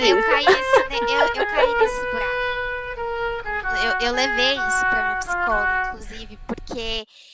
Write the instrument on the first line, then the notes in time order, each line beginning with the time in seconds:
oboe
0.00 A4
0.42 C5
0.92 A#4
1.35 G#4
1.63 A#4
1.83 B4
2.96 A#4
3.44 G#4
3.63 F#4
4.12 G#4
4.55 F#4
5.27 F4
5.49 F#4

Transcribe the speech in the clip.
disso. Eu caí nesse, eu, eu caí nesse buraco. Eu, eu levei isso para minha psicóloga, inclusive, porque